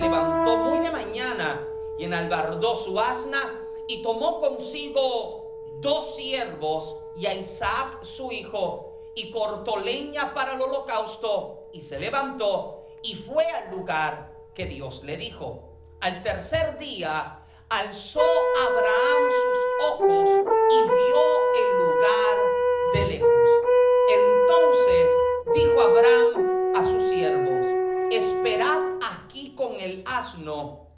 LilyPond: \new Staff \with { instrumentName = "horn" } { \time 4/4 \tempo 4 = 66 e'4 a'2.~ | a'1~ | a'1~ | a'1~ |
a'1 | b'2 g'8 a'8 b'4~ | b'4. ais'8 b'2 | ais'4 fis'2. | }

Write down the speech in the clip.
levantó muy de mañana y enalbardó su asna y tomó consigo dos siervos y a Isaac su hijo y cortó leña para el holocausto y se levantó y fue al lugar que Dios le dijo. Al tercer día alzó Abraham sus ojos y vio el lugar de lejos. Entonces dijo Abraham a sus siervos, esperad aquí con el asno